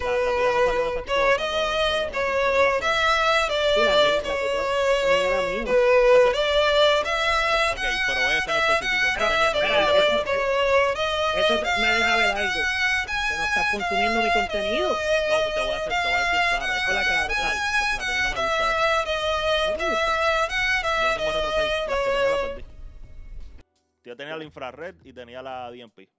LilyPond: \new Staff \with { instrumentName = "violin" } { \time 4/4 \tempo 4 = 85 b'4. cis''8 dis''4 cis''4 | e''4 d''4 cis''2 | b'4 d''4 e''4 fis''4 | e''8 fis''8 e''8 d''4 cis''4 dis''8~ |
dis''8 f''4 fis''4 gis''4 f''8~ | f''8 dis''2 f''4 fis''8~ | fis''8 gis''4 fis''8 e''4 dis''4 | e''4 fis''8 e''8 dis''4 cis''4 | }